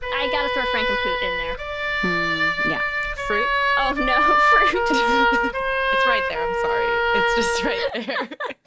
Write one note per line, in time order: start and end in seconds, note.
0.01 1.58 B4
1.58 3.16 D5
3.16 3.95 C#5
3.95 4.73 D5
4.73 5.52 A#4
5.53 6.32 C5
6.34 7.89 A#4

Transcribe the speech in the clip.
I gotta throw Frank and Poot in there. Hmm, yeah. Fruit? Oh no, fruit. It's right there. I'm sorry. It's just right there.